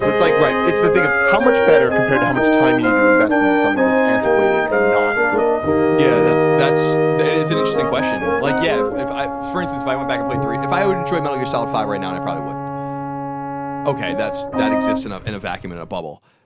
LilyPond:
<<
  \new Staff \with { instrumentName = "trumpet" } { \time 4/4 \tempo 4 = 128 dis''2 f''4 g''4 | gis''4 g''4 f''4 g''4 | gis''4 g''4 f''4. dis''8~ | dis''1~ |
dis''4 gis''4 fis''8 f''4.~ | f''1~ | f''1~ | f''2. dis''4 | }
  \new Staff \with { instrumentName = "horn" } { \time 4/4 c''2~ c''8 cis''4. | dis''8 f''8 ais'4 c''4 ais'4 | c''4 g'4 c''4 ais'4 | g'1 |
gis'1~ | gis'1~ | gis'1~ | gis'1 | }
  \new Staff \with { instrumentName = "trombone" } { \time 4/4 gis'2. ais'4 | gis'8 f'8 dis'4 c'4 d'4 | dis'2. d'4 | ais1 |
c'8 cis'8 dis'8 cis'8 dis'8 c'8 cis'4~ | cis'1~ | cis'1~ | cis'2. dis'4 | }
  \new Staff \with { instrumentName = "tuba" } { \time 4/4 gis8 ais8 c'8 gis8 cis'4 c'8 ais8 | c'8 d'8 dis'2 d'4 | c'4 ais4 gis4 ais4 | dis1 |
gis8 ais8 c'8 ais8 c'8 gis8 cis'4~ | cis'2 cis2~ | cis1~ | cis2 cis'4 c'4 | }
>>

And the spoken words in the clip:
So it's like, Right. it's the thing of how much better compared to how much time you need to invest into something that's antiquated and not good. Yeah, you know? that's that's it is an interesting question. Like, yeah, if, if I, for instance, if I went back and played three, if I would enjoy Metal Gear Solid Five right now, and I probably would. Okay, that's that exists in a in a vacuum in a bubble.